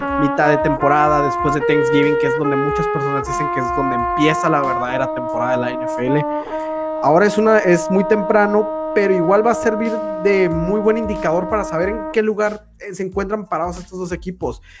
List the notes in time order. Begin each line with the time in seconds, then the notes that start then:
0.00 C#4
0.41 D#4
0.80 F4
1.59 A#4
2.43 G#4
3.25 F4
4.87 D#4
6.04 D4
6.49 D#4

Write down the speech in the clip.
mitad de temporada, después de Thanksgiving, que es donde muchas personas dicen que es donde empieza la verdadera temporada de la NFL. Ahora es, una, es muy temprano, pero igual va a servir de muy buen indicador para saber en qué lugar eh, se encuentran parados estos dos equipos.